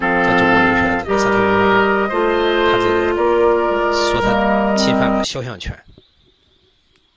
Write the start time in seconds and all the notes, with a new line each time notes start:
0.00 F3 C4 A4 F5
1.04 G3 G4 A#4 D#5
2.08 A3 F4 C5
3.15 A#3 A#4 D5
3.69 G#3
4.20 G3 A#3 D#5
4.73 C4